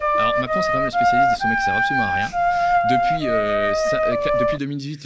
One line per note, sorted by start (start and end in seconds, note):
0.00 0.45 D5
0.45 0.91 D#5
0.91 1.37 F5
1.39 2.30 G5
2.31 3.20 F5
3.20 4.10 D#5
4.10 4.56 D5